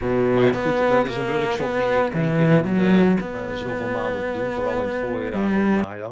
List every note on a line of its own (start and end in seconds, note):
0.01 0.53 B2
0.53 1.06 B3
1.06 1.58 A#3
1.58 2.11 B3
2.13 2.64 E3
2.64 3.17 F#3
3.20 5.32 B3
5.32 5.84 G3